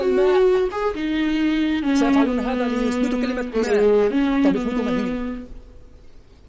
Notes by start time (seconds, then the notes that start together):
0.00 F#4
0.71 G#4
0.94 D#4
1.82 C#4
2.26 B3
3.53 A3
3.66 G#3
4.10 C#4
4.54 B3